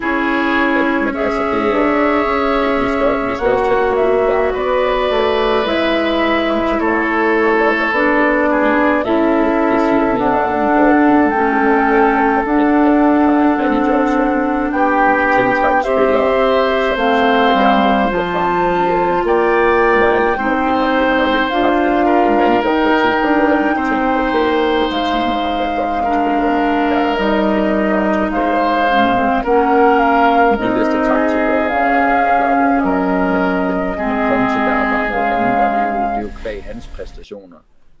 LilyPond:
<<
  \new Staff \with { instrumentName = "flute" } { \time 4/4 \tempo 4 = 53 cis''4 e''2 fis''8 e''8 | d''4 e''4 cis''4 d''4 | e''4 fis''4 g''4 fis''4~ | fis''4 g''4 e''4 f''4 |
a''4 g''2 f''4 | g''2 f''2 | dis''4 f''4 fis''8 f''8 dis''4 | f''4 dis''2 f''4 | }
  \new Staff \with { instrumentName = "oboe" } { \time 4/4 gis'4 cis''2. | b'2 a'4. gis'8 | a'1~ | a'4 g'4 c''2~ |
c''4 d''4 c''4. ais'8~ | ais'4 c''2 ais'4~ | ais'4 c''4 ais'4. gis'8~ | gis'4 ais'4 gis'2 | }
  \new Staff \with { instrumentName = "clarinet" } { \time 4/4 e'4 gis'2 fis'4~ | fis'4 e'2 d'4 | e'4 d'4 cis'4 d'4~ | d'2 g'4 c'4 |
f'2 dis'4 f'4 | dis'2. d'4 | dis'4. cis'16 c'16 cis'4 dis'4 | cis'2 c'4 gis4 | }
  \new Staff \with { instrumentName = "bassoon" } { \time 4/4 cis'4. d'8 cis'4 ais4 | b8 a8 gis4 a4 b4 | cis'4 d'4 a4 d'4 | c'4 b4 c'4 a8 g8 |
f4 ais4 c'4 d'4 | dis'8 d'8 c'8 ais8 gis2 | g4 gis4 ais4 c'4 | cis'4 fis4 gis4 cis4 | }
>>